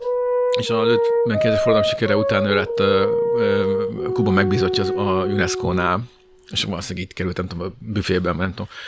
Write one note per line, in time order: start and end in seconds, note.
0.00 0.65 B4
0.65 1.31 A#4
1.31 1.97 D#5
2.01 2.47 C#5
2.47 2.64 G#4
2.66 3.95 A#4
3.95 5.93 F#4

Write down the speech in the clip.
és az ötben kezdő forradalom sikere után ő lett uh, uh, Kuba megbízottja az, a UNESCO-nál, és valószínűleg így került, a büfében, nem tudom,